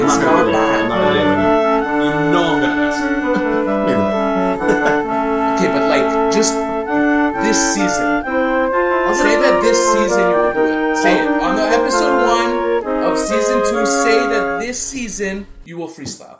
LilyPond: <<
  \new Staff \with { instrumentName = "clarinet" } { \time 4/4 \tempo 4 = 131 a'8 b'8 cis''4 d''4 e''4 | fis''1 | e''2 fis''4 e''4~ | e''2. fis''4 |
g''4 f''4 g''4 a''4~ | a''8 ais''8 c'''4 f''8 g''4.~ | g''2 f''4 cis''4 | dis''2 f''2 | }
  \new Staff \with { instrumentName = "flute" } { \time 4/4 e'4 a'2.~ | a'2. b'4~ | b'4 a'2.~ | a'1~ |
a'2 c''2 | d''4 c''4 d''4 ais'4~ | ais'4 c''2 ais'4 | gis'8 ais'8 c''4 cis''2 | }
  \new Staff \with { instrumentName = "clarinet" } { \time 4/4 cis'8 d'8 e'4 fis'8 d'4 cis'8 | d'1~ | d'4 cis'4 d'4 cis'4~ | cis'2. d'4 |
e'4 d'4 e'4 f'4~ | f'2. dis'4~ | dis'2 f'2 | dis'4 gis'2. | }
  \new Staff \with { instrumentName = "bassoon" } { \time 4/4 a,4 a8 gis8 fis4 a4 | d2 d'8 cis'8 b8 a8 | g4. fis8 e8 d8 a4~ | a2. d'4 |
cis'4 d'4 c'4 f'8 e'8 | d'8 c'8 ais8 a8 ais4 dis4 | dis'8 d'8 c'8 ais8 a4 ais4 | c'4 gis4 cis'2 | }
>>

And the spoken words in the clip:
I'm It's not gonna not do it. bad. I'm not gonna do it right now. you know I'm gonna ask. Maybe later. Okay, but like just this season, I'll get say it. that this season you will do it. Say I'll- it on the episode one of season two. Say that this season you will freestyle.